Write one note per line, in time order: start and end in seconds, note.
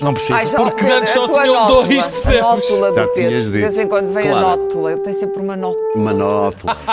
0.00 1.97 A4
1.98 2.11 C#5
2.12 2.23 B4
2.23 2.48 C#5
2.49 3.23 B4
3.23 3.47 A4
3.48 5.57 G4
5.57 6.54 A4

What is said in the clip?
Não precisa. Ai, já, Porque Pedro, antes só a tinham nótula, dois, A percebes? nótula Já do Pedro. De vez em quando vem Claro. a nótula. Tem sempre uma nótula. Uma nótula.